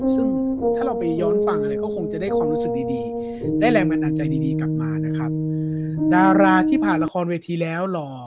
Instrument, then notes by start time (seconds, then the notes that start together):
tuba
0.00 C4
0.60 A#3
1.16 G#3
2.27 A#3
3.43 D#3
5.96 D#4